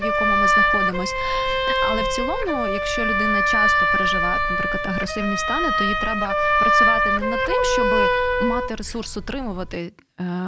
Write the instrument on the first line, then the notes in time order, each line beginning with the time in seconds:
oboe
0.00 D5
0.92 C5
2.47 D5
5.06 D#5
6.28 D5
7.20 C5
7.48 B4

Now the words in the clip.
в якому ми знаходимося. Але в цілому, якщо людина часто переживає, наприклад, агресивні стани, то їй треба працювати не над тим, щоб мати ресурс утримувати